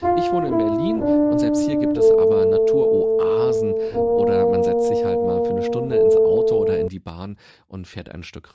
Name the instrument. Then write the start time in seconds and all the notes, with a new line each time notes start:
tuba
0.02 F4
0.50 E4
1.00 D4
1.95 A3
3.93 A#3
5.89 A3